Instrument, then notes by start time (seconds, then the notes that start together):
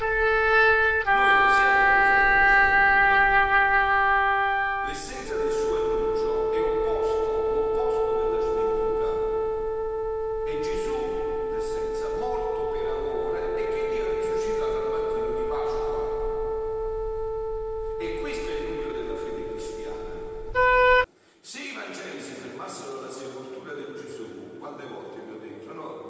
oboe
0.00 A4
1.05 G4
5.25 A4
20.54 B4